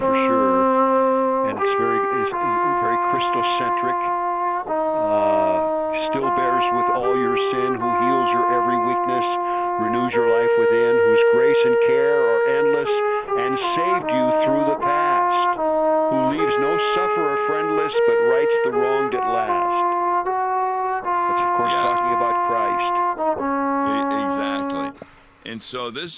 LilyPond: \new Staff \with { instrumentName = "trombone" } { \time 4/4 \tempo 4 = 77 c'2 g'4 f'4~ | f'2 dis'2 | f'4 g'4 f'2~ | f'4 ais'2.~ |
ais'8 gis'8 g'8 f'8 dis'4 f'4 | dis'4 gis'2 ais'4 | gis'8 fis'8 f'4 fis'4 f'4~ | f'4.~ f'16 dis'16 cis'2 | }